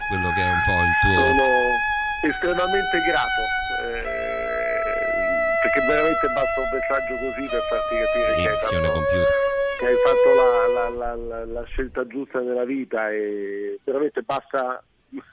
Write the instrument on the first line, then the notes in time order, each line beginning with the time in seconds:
violin
0.00 G#5
2.29 F#5
4.04 E5
7.48 D#5
8.66 C#5
9.79 B4